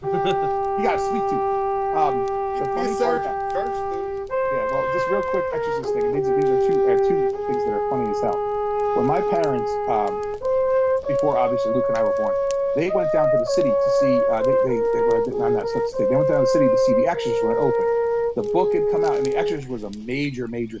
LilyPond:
\new Staff \with { instrumentName = "horn" } { \time 4/4 \tempo 4 = 98 g'1~ | g'2. c''4~ | c''4 ais'8 gis'8 g'2 | gis'1~ |
gis'4 c''4 cis''2~ | cis''4 dis''4 cis''4. c''8 | ais'4 gis'8 ais'8 c''2 | ais'2 gis'2 | }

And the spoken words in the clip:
you got a sweet tooth. Um, the funny Yes, part sir. about- Charge food. Yeah, well, just real quick exorcist thing, and these are these are two uh, two things that are funny as hell. When my parents, um, before obviously Luke and I were born, they went down to the city to see. Uh, they they, they well, they- I'm not supposed to say. They went down to the city to see The Exorcist when it opened. The book had come out, and The Exorcist was a major major